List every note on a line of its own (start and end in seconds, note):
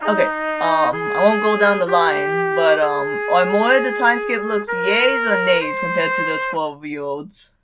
0.01 0.92 D#4
0.92 1.86 G#4
1.87 2.80 G4
2.81 4.67 G#4
4.67 5.60 A#4
5.60 6.54 C5